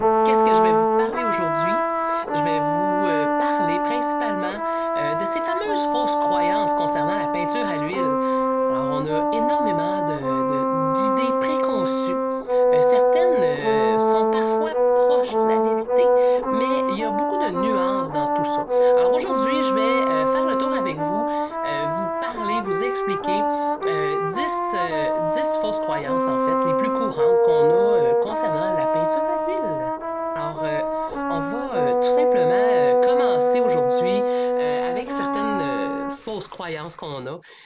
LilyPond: \new Staff \with { instrumentName = "trombone" } { \time 4/4 \tempo 4 = 53 a4 e'4 d'2 | e'4 d'2 c'4 | d'4 c'2 b4 | a4 b8 a8 b8 c'8 d'8 c'8 |
d'8 b8 c'4. d'8 e'8. f'16 | g'8 d'8 g'8 f'8 dis'4 c'4 | ais4 dis'4. e'8 dis'8 cis'8 | b2. cis'4 | }